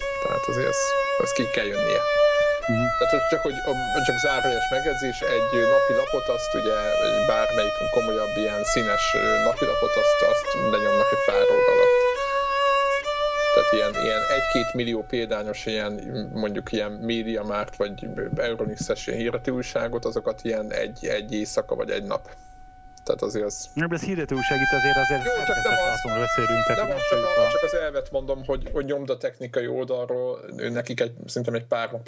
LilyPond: \new Staff \with { instrumentName = "violin" } { \time 4/4 \tempo 4 = 69 cis''2 d''4 e''4 | fis''2 cis''4 dis''4~ | dis''2 e''4 d''4 | cis''4 b'4 cis''4 d''4 |
e''4 fis''2.~ | fis''1~ | fis''1 | g''4 fis''4 e''4 d''4 | }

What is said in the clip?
Tehát azért ez, ez ki kell jönnie. Uh-huh. Tehát csak, hogy csak zárójeles megjegyzés, egy napi lapot, azt ugye bármelyik komolyabb ilyen színes napi lapot, azt, azt lenyomnak egy pár óra alatt. Tehát ilyen, ilyen egy-két millió példányos ilyen, mondjuk ilyen média márt, vagy Euronix-es hirdető újságot, azokat ilyen egy, egy éjszaka, vagy egy nap. Tehát azért az... Nem, ez hirdető újság itt azért azért Jó, csak nem az, beszélünk. Tehát nem az, csak, a, a... csak az elvet mondom, hogy, hogy nyomda technikai oldalról nekik egy, szerintem egy pár nap